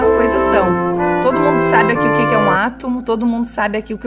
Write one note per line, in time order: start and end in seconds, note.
0.00 0.31 A3
0.00 0.95 C4
0.00 0.64 E4
0.00 0.97 A4
0.31 0.63 G3
0.64 1.29 F3
0.64 1.28 F4
0.97 1.28 D4
0.97 1.30 B4
1.28 1.94 E3
1.28 1.93 E4
1.28 1.93 G4
1.28 1.94 C5
1.93 2.57 D3
1.93 2.57 F4
1.93 2.25 A4
1.93 2.57 D5
2.27 2.57 B4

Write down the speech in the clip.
as coisas são. Todo mundo sabe aqui o que é um átomo, todo mundo sabe aqui o que